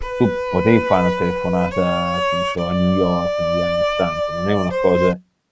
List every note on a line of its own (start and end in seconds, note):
0.02 1.71 B4
1.71 2.57 C#5
2.57 4.70 D5
4.70 5.13 C5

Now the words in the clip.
tu potevi fare una telefonata, che ne so, a New York negli anni 80, non è una cosa